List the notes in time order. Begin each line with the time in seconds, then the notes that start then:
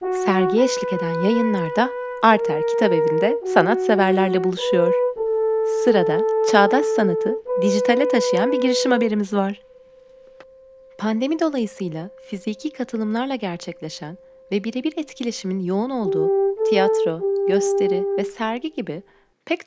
0.01 F#4
0.57 B4
2.30 A#4
3.42 F#4
4.57 B4
5.16 A4
7.45 B4
9.14 C5
16.02 G4
16.56 A4
17.19 G4